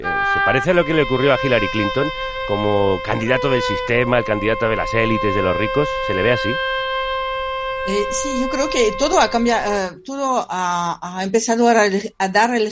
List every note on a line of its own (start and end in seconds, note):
0.03 0.67 G4
0.67 3.25 C5
3.25 3.90 B4
3.92 9.78 C5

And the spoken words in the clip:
¿Se parece a lo que le ocurrió a Hillary Clinton como candidato del sistema, el candidato de las élites, de los ricos? ¿Se le ve así? Eh, sí, yo creo que todo ha cambiado, uh, todo ha, empezado a, dar el